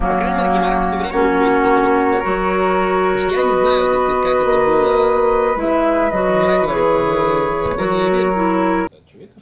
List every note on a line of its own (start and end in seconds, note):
0.00 1.10 F#3
0.00 1.09 A#3
0.00 1.11 C#4
0.00 1.09 F#4
1.09 2.23 A#3
1.09 2.21 C#4
1.09 2.20 F#4
1.09 3.31 C#5
2.20 3.33 F#3
2.20 5.54 F#4
2.20 3.31 A#4
3.33 4.44 B3
3.33 7.77 B4
3.33 5.57 D#5
4.44 5.55 A#3
5.55 6.11 G#3
5.55 6.11 E4
5.55 6.10 E5
6.10 6.64 F#3
6.10 6.68 F#4
6.10 6.66 D#5
6.64 7.75 E3
6.64 7.77 G#4
6.64 8.87 C#5
7.77 8.87 F#3
7.77 8.33 F#4
7.77 8.87 A#4
8.34 8.87 E4